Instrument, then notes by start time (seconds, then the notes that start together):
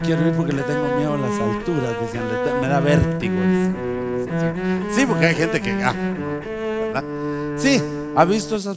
cello
0.00 E3
0.58 B3
1.07 G#3
1.60 A#3
2.16 B3
2.66 E3
3.22 F#3
3.73 B2
4.30 E3
4.54 F#3
4.81 G#3
5.07 E3
5.37 A3
5.61 G3
5.93 F#3
6.15 D3
6.44 A3
6.96 D3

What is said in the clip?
quiero ir porque le tengo miedo a las alturas, dicen, me da vértigo, dicen algunos así. Sí, porque hay gente que, ah, no, no, ¿verdad? Sí, ¿ha visto esas